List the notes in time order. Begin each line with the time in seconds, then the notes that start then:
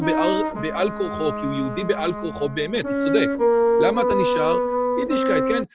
0.00 D#4
0.54 G#3
2.82 C#4
3.38 A#3
3.92 B3
5.08 C4